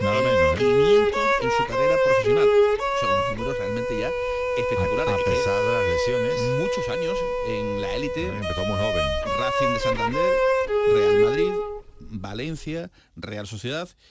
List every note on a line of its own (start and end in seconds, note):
0.00 0.56 C5
0.58 1.12 G#4
1.12 1.40 C#5
1.40 1.68 A#4
1.71 2.24 C5
2.24 2.79 G#4
2.79 3.35 C#5
3.37 8.41 B4
8.41 9.25 D#5
9.25 9.81 C#5
9.81 9.95 C5
9.96 10.10 A#4
10.12 10.67 C5
10.67 11.79 G#4